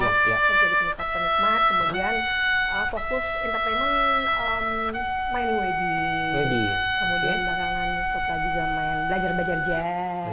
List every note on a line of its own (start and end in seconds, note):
0.00 0.94 D5
0.98 1.93 E5
1.93 2.91 F#5
2.96 4.92 E5
4.93 9.84 F#5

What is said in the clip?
iya, iya. Terus jadi penikmat penikmat, kemudian eh, fokus entertainment um, main wedding. Wedding, Kemudian oke. belakangan suka juga main belajar belajar jazz.